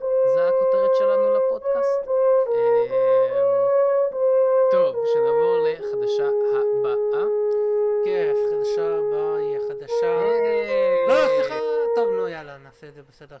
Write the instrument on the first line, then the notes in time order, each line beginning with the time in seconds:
horn
0.00 C5
1.61 C#5
2.06 C5
2.46 A#4
2.89 C5
3.29 C#5
4.12 C5
4.93 A#4
5.79 G#4
9.88 A#4
10.67 C5
11.51 A#4